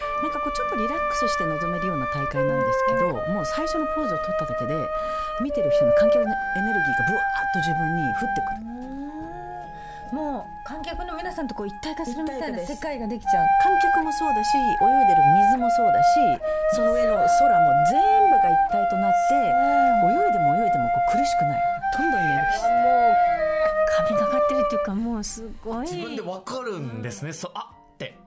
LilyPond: \new Staff \with { instrumentName = "flute" } { \time 4/4 \tempo 4 = 77 d''2. c''4 | dis''2. d''4 | g''2. gis''4~ | gis''1~ |
gis''4 g''4 gis''4 g''4 | f''4 dis''4 f''4 g''4 | f''1 | g''4 f''4 dis''4 d''4 | }